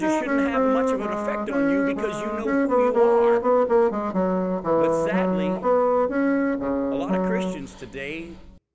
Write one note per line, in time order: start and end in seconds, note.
0.00 0.24 D#4
0.25 0.49 C#4
0.52 0.98 C4
0.98 1.47 G#3
1.47 1.95 C#4
1.95 2.43 G#3
2.43 2.67 C#4
2.67 2.92 B3
2.93 3.41 A#3
3.41 3.65 B3
3.68 3.90 A#3
3.90 4.13 G#3
4.13 4.62 F#3
4.63 5.11 E3
5.11 5.60 F#3
5.61 6.08 B3
6.08 6.57 C#4
6.59 7.08 C#3
7.08 7.56 F#3